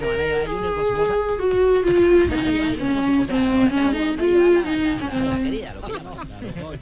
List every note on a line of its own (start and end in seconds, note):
0.00 0.46 A#4
0.46 1.38 G#4
1.38 1.83 F#4
1.83 2.28 F4
2.28 2.75 D#4
2.79 3.25 C#4
3.29 3.70 C4
3.70 3.92 C#4
3.92 4.15 D#4
4.19 4.63 F4
4.63 4.98 D#4
5.00 5.10 C#4
5.10 5.56 C4